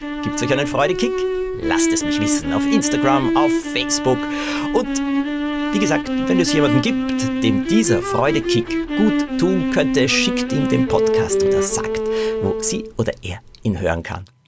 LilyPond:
\new Staff \with { instrumentName = "viola" } { \time 4/4 \tempo 4 = 149 d'2 fis'2 | e'4 d'4 cis'4 d'4 | e'4 d'2. | cis'4 d'2 c'4 |
d'4 c'2 e'8 f'8 | g'8 e'8 f'8 e'8 d'4 c'4~ | c'4 b4 c'4 a4 | g4 a2. | }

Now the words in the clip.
Gibt's euch einen Freudekick? Lasst es mich wissen auf Instagram, auf Facebook und wie gesagt, wenn es jemanden gibt, dem dieser Freudekick gut tun könnte, schickt ihm den Podcast oder sagt, wo sie oder er ihn hören kann.